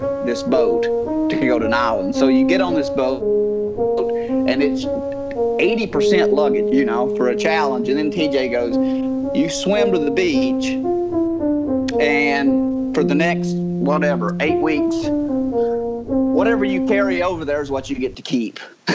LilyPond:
\new Staff \with { instrumentName = "tuba" } { \time 4/4 \tempo 4 = 112 cis'4 ais4 dis'4 cis'4 | c'4 cis'4 gis4 ais4 | c'4 cis'4 ais4 gis4~ | gis2.~ gis16 cis'8.~ |
cis'16 c'4 cis'4 ais4 c'8.~ | c'16 f'8 e'8 d'8 c'8 ais4 c'8.~ | c'16 f2~ f8. f'8 e'8 | d'8 c'8 ais4 c'2 | }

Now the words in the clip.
this boat to go to an island. So you get on this boat, and it's 80% luggage, you know, for a challenge. And then TJ goes, You swim to the beach, and for the next, whatever, eight weeks, whatever you carry over there is what you get to keep.